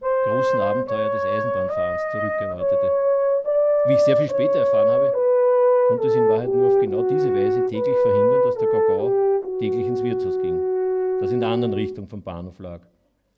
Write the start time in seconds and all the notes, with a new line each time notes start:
0.01 C5
0.87 C#5
1.69 D#5
2.58 C#5
3.44 D5
4.28 C#5
5.13 B4
5.98 A4
6.43 G4
6.86 F#4
7.73 B4
8.56 A4
8.98 G4
9.43 F#4